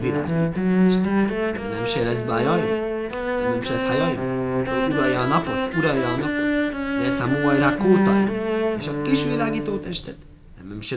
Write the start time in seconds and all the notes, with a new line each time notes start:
0.00 D3
0.26 E3
0.55 F#3
1.04 G3
1.29 A3
1.56 A#3
2.08 A3
3.10 B3
3.64 C4
4.16 C3
4.66 C4
4.91 D4
5.20 E4
5.45 C4
5.71 F4
5.94 E4
6.21 D4
6.72 C#4
7.27 D4
7.78 G3
8.27 A3
8.80 D3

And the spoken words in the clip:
világító testet. Nem nem se lesz bájaim? Nem nem se lesz hajaim? Uralja a napot, uralja a napot. Vesz a mojra kótaim. És a kis világító testet nem se